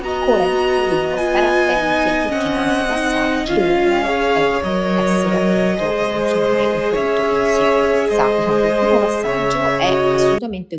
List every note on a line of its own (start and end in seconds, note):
0.00 2.31 B3
0.00 1.17 F#4
0.00 4.03 D#5
0.00 1.17 A#5
1.17 1.75 F4
1.17 2.31 G#5
1.75 2.28 D#4
2.28 3.46 C4
2.28 2.86 C#4
2.28 3.46 F#5
2.90 3.48 D#4
3.46 4.61 C#4
3.46 4.04 F4
3.46 4.63 F5
4.03 4.62 G#4
4.03 5.76 C#5
4.63 5.79 F#3
4.63 5.75 A#4
4.63 6.94 D#5
5.75 6.94 G#3
5.75 9.79 G#4
5.75 6.92 C5
6.92 8.09 C#4
6.92 8.07 C#5
6.92 8.09 E5
8.09 9.24 G#3
8.09 9.25 C5
8.09 9.23 D#5
9.23 10.38 C#3
9.23 10.38 C#5
9.23 9.81 E5
9.83 10.38 F#4
9.83 10.38 D#5